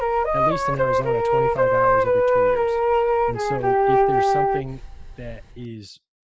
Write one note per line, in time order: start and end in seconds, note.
0.00 0.24 A#4
0.24 0.50 D#5
0.50 0.76 C#5
0.78 1.03 C5
1.04 1.56 A#4
1.56 2.04 C5
2.04 2.56 B4
2.56 3.33 A#4
3.33 3.59 G#4
3.62 4.65 G4